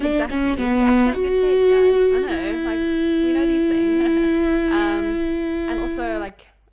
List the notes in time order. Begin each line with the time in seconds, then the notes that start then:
0.00 D4
0.30 C#4
0.57 B3
1.13 F#4
2.28 E4